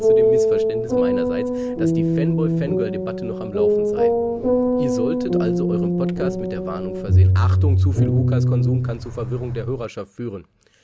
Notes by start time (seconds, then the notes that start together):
0.00 A3
0.89 B3
1.76 E3
2.68 F#3
3.53 G#3
3.97 A#3
4.43 B3
5.28 F3
6.19 F#3
7.07 F#2
7.96 B2